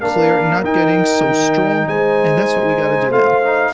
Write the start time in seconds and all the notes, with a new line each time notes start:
0.00 A#3 D4 A#4 F5
0.63 D#4 G5
1.23 D#3
1.87 G#3 C5 G#5
3.09 A3 F4 F5
3.43 D#4